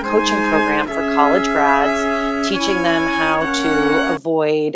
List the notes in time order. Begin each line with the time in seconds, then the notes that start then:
0.00 G#3 D#4 C5 G#5
0.85 C#4 G#4 E5
2.53 E4 C#5 G#5
3.37 A#3 C#4 F#5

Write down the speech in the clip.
coaching program for college grads, teaching them how to avoid,